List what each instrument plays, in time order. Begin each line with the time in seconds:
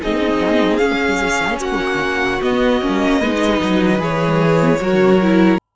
0.00 cello C4, viola D#4, violin G#4 D#5
0.76 viola C#4, cello C#4, violin F5
1.59 cello A#3, violin F#4 F#5
2.41 cello B3, viola B3, violin D#5
2.81 cello A#3, viola C#4
3.18 cello G#3, viola D#4, violin B4
3.62 cello F#3
3.98 cello E3, viola G#4, violin C#5
4.80 cello F#3, viola F#4, violin A#4
5.22 viola E4